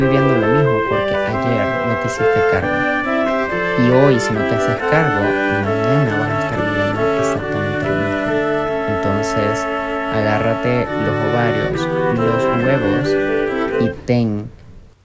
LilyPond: <<
  \new Staff \with { instrumentName = "clarinet" } { \time 4/4 \tempo 4 = 138 c''2 d''4 e''4~ | e''4 f''4 g''4 e''4 | d''2 e''4 fis''4 | g''4 e''4 fis''8 e''8 d''4 |
e''4 d''4 e''2~ | e''1~ | e''4 d''2 g'4 | c''2 b'4 a'8 b'16 c''16 | }
  \new Staff \with { instrumentName = "trumpet" } { \time 4/4 g'4 a'8 c''4 b'8 c''4~ | c''2 d''4. c''8~ | c''4 b'8 a'8 g'4 a'4 | b'4 a'2.~ |
a'8 g'8 fis'4 b'4 a'4~ | a'1~ | a'2. g'8 fis'8 | e'4 a'8 fis'8 g'2 | }
  \new Staff \with { instrumentName = "cello" } { \time 4/4 e'2 g'2~ | g'4 a'4 d'4 e'8 g'8 | a'4 g'8 f'8 e'8 d'8 c'8 d'8~ | d'4 cis'4 d'8 cis'8 d'4 |
cis'4 d'2. | cis'1~ | cis'4 fis'2 b4 | c'4 d'2 e'8 c'8 | }
  \new Staff \with { instrumentName = "tuba" } { \time 4/4 c'8 b8 a4 g4 c'4 | b4 a4 b4 c'4 | f4 g4 c'8 b8 a4 | g4 a4 d4 fis4 |
a4 d4 g4 a4~ | a1~ | a4 d2 e4 | a8 g8 fis8 d8 g8 a8 c'8 a8 | }
>>